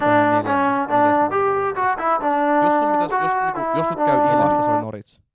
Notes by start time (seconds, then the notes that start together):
0.00 D4
0.46 C#4
0.88 D4
1.30 G4
1.75 F#4
1.98 E4
2.21 D4
3.11 F#4
3.55 E4
3.96 D4